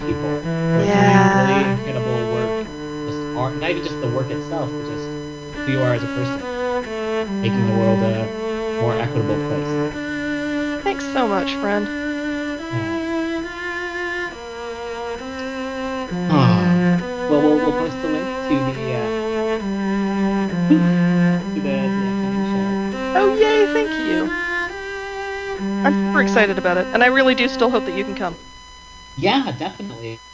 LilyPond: \new Staff \with { instrumentName = "cello" } { \time 4/4 \tempo 4 = 68 d8 e8 fis8 g8 a4 d4~ | d2~ d16 d'8 cis'8 b8 a16~ | a16 g4 a4 d4 d'8.~ | d'16 cis'4 d'4 e'4 f'8.~ |
f'16 ais4 c'4 f4 b8.~ | b16 c'4 a4 g4 f8.~ | f16 g4.~ g16 c'8 d'8 dis'8 f'8 | g'4 g4 c'2 | }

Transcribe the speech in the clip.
people who are Yeah. doing really incredible work just art not even just the work itself but just who you are as a person making the world a more equitable place Thanks so much, friend. yeah. Ah. Well, we'll we'll post a link to the uh, whew, to the to the upcoming show. Oh, yay, thank you. I'm super excited about it, and I really do still hope that you can come. Yeah, definitely.